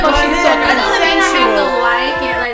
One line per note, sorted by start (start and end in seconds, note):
0.00 0.82 D4
0.00 0.80 F4
0.00 0.82 A#4
0.00 0.82 F5
0.80 1.64 E4
0.80 1.63 G4
0.80 2.45 C5
0.80 1.64 G5
1.64 2.45 F4
1.64 2.06 F4
1.64 2.45 A5
2.08 2.45 E4